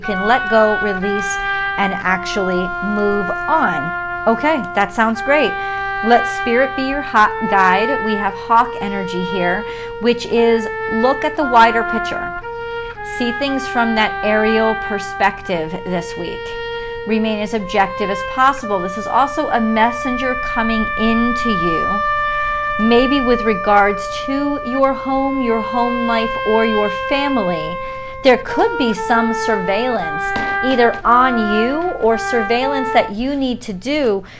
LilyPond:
\new Staff \with { instrumentName = "oboe" } { \time 4/4 \tempo 4 = 58 fis'4 g'4 f'2~ | f'4 g'2 a'4 | ais'2 a'4 f'4 | ais'8 gis'8 g'2 ais'4~ |
ais'4 c''4 d''2~ | d''1 | c''2.~ c''8 ais'8 | a'4 g'4 f'4 g'8 a'8 | }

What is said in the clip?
can let go, release, and actually move on. Okay, that sounds great. Let spirit be your guide. We have hawk energy here, which is look at the wider picture. See things from that aerial perspective this week. Remain as objective as possible. This is also a messenger coming into you, maybe with regards to your home, your home life, or your family there could be some surveillance either on you or surveillance that you need to do